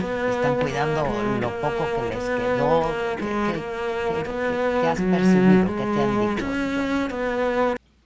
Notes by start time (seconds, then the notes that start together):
0.00 B3
0.69 A#3
1.07 G#3
1.44 A#3
2.12 B3
2.81 A#3
3.20 G#3
3.54 A#3
4.25 B3
4.97 F#3
5.66 G#3
6.40 C#4
7.10 B3